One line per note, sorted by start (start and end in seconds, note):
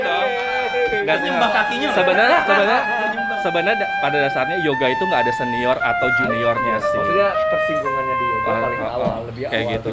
0.00 1.04 G5
1.07 2.11 G#5
2.12 2.62 G5
2.62 3.14 G#5
3.15 4.71 G5
4.71 5.75 A5
5.79 6.28 F5
6.28 6.54 D5
6.54 6.80 C5
6.81 7.33 D5
7.33 7.84 D#5
7.84 8.89 C5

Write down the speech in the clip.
dong. Gak Nyembah kakinya. Sebenarnya, sebenarnya, sebenarnya da- pada dasarnya yoga itu nggak ada senior atau juniornya sih. Iya, Maksudnya persinggungannya di yoga paling awal, lebih Kayak awal. gitu